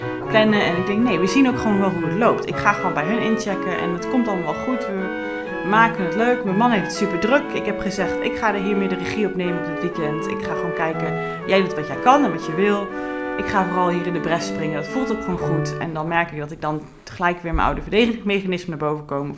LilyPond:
<<
  \new Staff \with { instrumentName = "trumpet" } { \time 4/4 \tempo 4 = 121 b'8 cis''8 dis''4 cis''4 b'4~ | b'4 e''4 dis''4 cis''4 | e''2 fis''4 gis''4 | fis''4 gis''4 e''4 fis''4~ |
fis''2. d''4 | cis''4 d''4 e''4 cis''8 d''8~ | d''4 cis''4 d''2~ | d''4 e''2 d''4 | }
  \new Staff \with { instrumentName = "horn" } { \time 4/4 fis'4 b'4 ais'4 fis'4 | gis'4 cis''8 b'8 a'4 gis'4 | a'8 b'8 cis''4 b'2~ | b'2. cis''4 |
b'4 fis'2~ fis'8 gis'8 | a'2 gis'4 a'4 | b'4 fis'2.~ | fis'4 b'4 a'2 | }
  \new Staff \with { instrumentName = "clarinet" } { \time 4/4 dis'8 e'8 fis'4. e'8 dis'4 | e'8 fis'8 gis'4 fis'4 e'8 dis'8 | e'4 a'4 dis'4 e'4 | dis'4 e'8 dis'8 e'2 |
d'4 cis'2 d'4 | e'4 fis'4 b4 fis'4 | e'2 d'2~ | d'2 cis'4 fis'4 | }
  \new Staff \with { instrumentName = "double bass" } { \time 4/4 b,8 cis8 dis8 b,8 fis4 b,4 | e8 dis8 cis8 cis'4 c'8 cis'8 b8 | a8 gis8 a8 b8 a8 gis8 fis8 e8 | b4 e8 fis8 gis4 a4 |
b4 ais2 b4 | a8 g8 fis4 e4 fis4 | gis4 ais4 b2~ | b8 a8 g4 a4 d4 | }
>>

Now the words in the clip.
plannen. En ik denk, nee, we zien ook gewoon wel hoe het loopt. Ik ga gewoon bij hun inchecken en het komt allemaal wel goed. We, maken het leuk. Mijn man heeft het super druk. Ik heb gezegd, ik ga er hier meer de regie op nemen op dit weekend. Ik ga gewoon kijken, jij doet wat jij kan en wat je wil ik ga vooral hier in de bres springen. Dat voelt ook gewoon goed. En dan merk ik dat ik dan gelijk weer mijn oude verdedigingsmechanisme naar boven komen